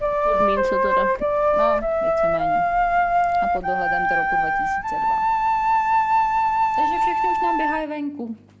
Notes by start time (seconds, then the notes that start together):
0.00 D5
0.56 C5
1.20 D5
1.81 E5
2.38 F5
3.62 G5
4.82 A5